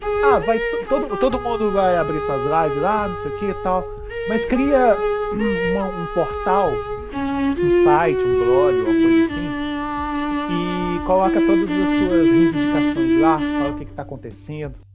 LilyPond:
\new Staff \with { instrumentName = "viola" } { \time 4/4 \tempo 4 = 139 gis'4 ais'4 gis'8 g'8 gis'4~ | gis'1~ | gis'4. ais'4 gis'4.~ | gis'8 ais'4 gis'2~ gis'8~ |
gis'8 cis'4 f'4 fis'4.~ | fis'8 e'4 d'2~ d'8~ | d'2 e'4 d'4 | e'4 d'4 e'4 d'4 | }